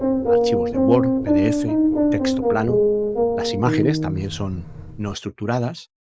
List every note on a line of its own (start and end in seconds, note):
0.00 0.24 C4
0.25 0.73 A#3
0.73 1.22 C4
1.26 1.67 D4
1.67 1.91 D#4
1.95 2.19 D4
2.19 2.42 C4
2.42 2.66 A#3
2.67 3.15 G#3
3.15 3.63 A#3
3.63 4.11 D#3